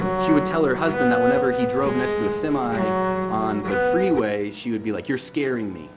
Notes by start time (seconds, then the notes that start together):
0.00 F#3
0.92 B3
1.85 G#3
2.76 F#3
3.70 B3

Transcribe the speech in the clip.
she would tell her husband that whenever he drove next to a semi on the freeway, she would be like, You're scaring me.